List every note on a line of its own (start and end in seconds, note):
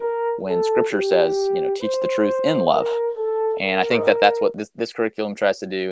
0.00 0.43 A#4
0.46 0.90 A4
0.90 1.79 G4
1.79 2.70 C5
2.71 3.15 A#4
3.15 3.61 A4
3.63 4.54 A#4